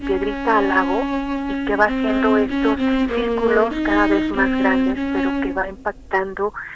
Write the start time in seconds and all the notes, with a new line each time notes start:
0.00 C#4
1.86 C4
2.49 C#4
2.78 C4
3.09 A#3
3.71 D#4
4.34 C4
4.95 C#4